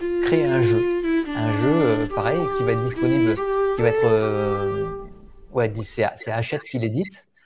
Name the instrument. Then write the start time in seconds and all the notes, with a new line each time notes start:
viola
0.00 F4
1.03 E4
1.25 D4
2.10 G4
2.96 E4
3.36 G4
3.78 A4
4.20 G4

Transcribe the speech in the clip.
créé un jeu, un jeu euh, pareil qui va être disponible, qui va être, euh, ouais, c'est Hachette qui l'édite.